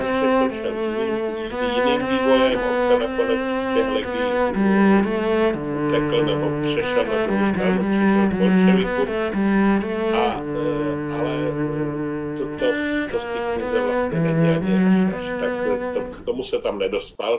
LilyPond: \new Staff \with { instrumentName = "cello" } { \time 4/4 \tempo 4 = 119 c'4 a2 b4 | c'4 b4 c'2 | b4 g4 a4 d4~ | d4. b8 a8 g8 fis8 g8~ |
g8 fis4 b8 a8 g4 a8~ | a8 d2.~ d8~ | d4 d'4 ais4 b4 | e4 fis4 b2 | }